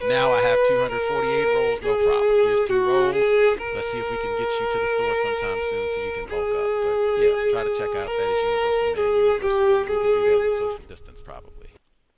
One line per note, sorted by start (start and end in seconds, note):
0.00 0.88 B4
0.88 1.77 A#4
1.82 2.69 G#4
2.69 3.12 F#4
3.12 3.57 G#4
3.58 6.26 A#4
6.29 8.06 G#4
8.06 8.96 A#4
8.96 9.41 G#4
9.41 9.86 G4
9.88 10.77 G#4